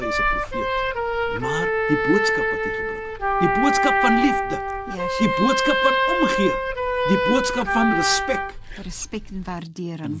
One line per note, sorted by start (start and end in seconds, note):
0.00 0.45 D5
0.51 0.94 C5
0.94 1.39 A#4
1.40 3.19 A4
3.19 4.97 G4
4.97 6.75 C5
6.75 7.64 B4
7.65 8.54 G4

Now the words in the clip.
hy is 'n profeet. Maar die boodskap wat hy gebring het, die boodskap van liefde, Ja, die Sheikh. boodskap van omgee, die boodskap van respek Respek en en waardering.